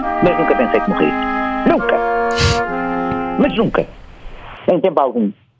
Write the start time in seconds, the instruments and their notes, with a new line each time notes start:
0.00 clarinet A#3, bassoon D#4, oboe G4, flute D#5
0.88 bassoon G#3, clarinet C4, oboe G#4
1.76 clarinet A#3, bassoon A#3, oboe F4, flute C#5
2.64 bassoon F3, clarinet C4, flute G#4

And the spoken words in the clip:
Mas nunca pensei que morria. Nunca. Mas nunca. Em tempo algum.